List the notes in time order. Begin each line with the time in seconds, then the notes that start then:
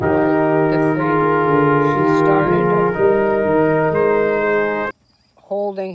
0.00 D#3 D#4 G4 A#4
0.99 F4 G#4
1.46 D3
1.94 D#3 G4
2.44 F3 G#4
2.93 G3 D#4 A#4
3.44 D#3
3.90 G#3 C5
4.41 G#4